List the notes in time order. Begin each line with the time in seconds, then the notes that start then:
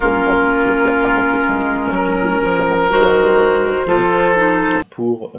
0.00 A#3 C#4 F4 A#4
1.48 G#3
1.90 F#3 A#4
2.43 F3
2.90 D#3 F#4 C5
3.85 F3 F4 A4
4.35 D#4